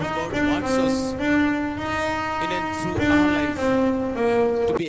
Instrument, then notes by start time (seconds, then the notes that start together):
double bass
0.00 D#4
0.32 D4
0.61 C4
1.19 D4
1.77 D#4
2.98 D4
3.56 C4
4.15 A#3